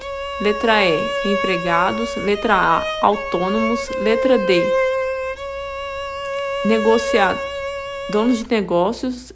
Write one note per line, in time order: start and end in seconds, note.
0.00 2.31 C#5
2.32 3.09 D#5
3.13 3.86 C#5
3.86 5.36 C5
5.36 8.43 C#5